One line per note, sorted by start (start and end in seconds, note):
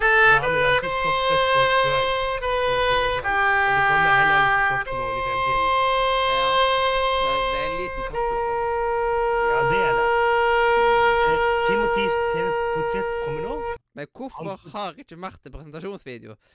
0.00 0.40 A4
0.42 0.81 B4
0.81 2.41 C5
2.41 3.22 B4
3.23 4.85 G4
4.85 8.10 C5
8.13 13.77 A#4